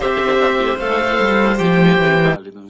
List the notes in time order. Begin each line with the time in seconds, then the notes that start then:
0.00 C4 G4 C5 E5
0.78 A3 A4 F5
1.19 G3
1.56 F3 G4 G5
1.98 E3